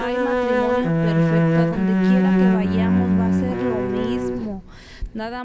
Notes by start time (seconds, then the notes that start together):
0.00 B3
0.83 E3
1.75 F#3
2.63 F#2
3.50 B2